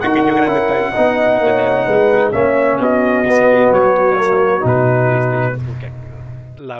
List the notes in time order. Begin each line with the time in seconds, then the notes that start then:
0.00 D#4 F#4 A#4 F#5
0.46 C#4 E4
0.90 D#4 D#5
0.97 B3
1.39 A#3 C#5
1.85 G#3 B4
2.32 A#3 C#4 C#5 E5
2.79 B3 F#4 D#5
3.28 B3
3.70 F#3 C#5
4.16 A#3
4.60 B2 D#4
4.67 B4